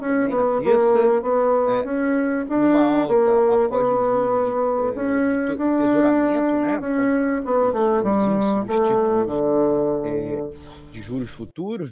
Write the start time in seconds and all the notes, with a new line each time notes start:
0.00 C#4
0.30 B3
0.64 A#3
1.22 B3
1.83 C#4
2.49 D4
3.08 A#3
3.69 B3
4.95 C#4
5.57 D4
6.80 C#4
7.45 B3
7.72 A3
8.02 G3
8.67 A3
9.26 D3